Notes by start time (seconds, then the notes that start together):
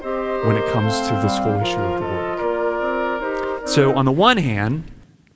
0.00 C4 G4 C5 D#5
0.40 A#3
0.79 A3 C4 F5
1.20 G3
1.59 F3 F4 A#4
1.99 A4 D#5
2.37 A#3 A#4 D5
2.79 C4
3.19 D#4 G4 C5
3.61 C4 D#4 D5
3.80 D#5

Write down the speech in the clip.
when it comes to this whole issue of work. So, on the one hand,